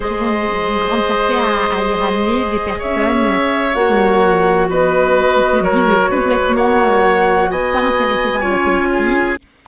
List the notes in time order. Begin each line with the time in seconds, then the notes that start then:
0.00 G#3 G#4 C5 D#5
2.79 C#4 C#5 E5
3.74 A#3 F#4 F#5
4.68 B3 B4 D#5
5.61 F#3 A#4 C#5
6.09 G#3 B4
6.54 A#3 C#5 F#5
7.50 B3 D#5 G#5
8.40 C#4 F4 C#5
8.92 G#4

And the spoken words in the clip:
toujours une, grande fierté à, y ramener des personnes euh, qui se disent complètement euh, pas intéressés par la politique,